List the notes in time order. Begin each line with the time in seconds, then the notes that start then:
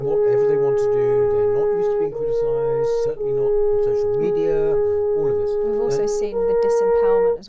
0.00 G#4
2.11 A#4
3.16 G#4
6.32 A#4